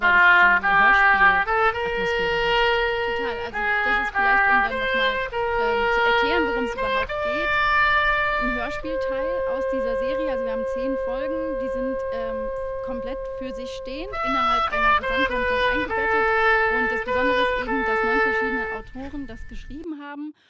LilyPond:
\new Staff \with { instrumentName = "oboe" } { \time 4/4 \tempo 4 = 102 f'4 g'4. a'8 ais'4~ | ais'2 gis'4 g'4 | c''4 ais'2~ ais'8 c''8 | d''2. c''4~ |
c''1~ | c''1 | e''4 d''8 c''8 b'4 a'4~ | a'4 b'4 a'2 | }